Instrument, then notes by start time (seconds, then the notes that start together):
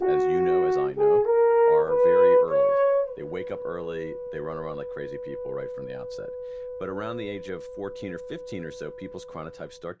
horn
0.00 F#4
0.96 G#4
1.25 A#4
1.88 B4
2.48 C#5
3.07 B4